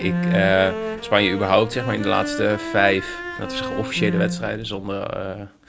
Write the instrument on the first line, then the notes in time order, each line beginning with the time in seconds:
cello
0.00 F3
0.53 A3
0.98 A#3
1.75 C4
1.98 D4
2.46 E4
2.95 F4
3.42 C4
3.95 F3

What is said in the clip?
Ik, eh, Spanje überhaupt, zeg maar, in de laatste vijf... We zeggen, officiële wedstrijden zonder...